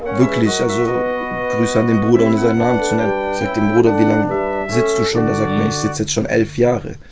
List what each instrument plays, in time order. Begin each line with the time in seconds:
0.00 tuba A#3, trombone C#4, horn C#5, trumpet F#5
0.22 tuba G#3, horn B4, trumpet E5
0.42 tuba F#3, trombone F#4, horn A#4, trumpet D#5
0.68 trumpet E5
0.86 tuba B3, horn B4, trumpet D#5
2.12 tuba C4, trombone E4, horn G4, trumpet E5
2.36 horn A4, trumpet F#5
2.54 tuba B3, trombone D4, horn B4
2.78 tuba A3
2.99 tuba G3, trumpet G5
3.40 tuba C#4, trombone E4
3.64 horn A4
3.83 trombone D4, tuba D4, trumpet F#5
4.25 tuba G3, horn B4, trumpet E5
4.69 tuba A3, trombone C#4, horn A4
5.12 tuba D3, trombone F#4, trumpet D5